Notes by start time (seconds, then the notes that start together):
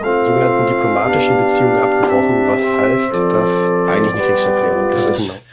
0.00 A3 C4 F4 F5
1.03 B3 D4 G4
2.08 C4 E5
2.62 C4
3.09 F3 A4 D5
4.16 G3 B3 G4
4.70 F4